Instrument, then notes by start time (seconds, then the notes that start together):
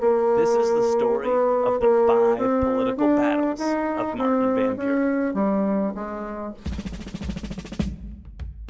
bassoon
0.00 A#3
1.22 B3
1.80 A#3
2.37 C4
2.96 D4
3.58 D#4
4.17 C4
4.76 C#4
5.34 G3
5.94 G#3